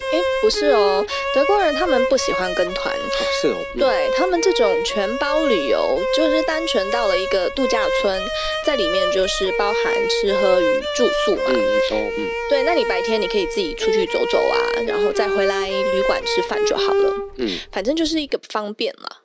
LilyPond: \new Staff \with { instrumentName = "violin" } { \time 4/4 \tempo 4 = 111 c''4 gis'4 cis''4 dis''8 c''8 | cis''8 dis''8 cis''2 c''4 | ais'4 cis''2 c''4 | cis''2 c''4 dis''4 |
d''4 dis''8 ais'4. c''4 | d''4 c''4 ais'2~ | ais'4. a'8 ais'4. gis'8 | g'4 c''4 ais'8 gis'8 g'4 | }